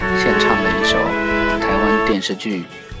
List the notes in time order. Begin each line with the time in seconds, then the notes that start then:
0.00 F#3 F#4 A4 C#5
0.25 G#3
0.51 A3 E4
0.80 D5
1.05 G#3 B4 E5
1.59 A3 A4 C#5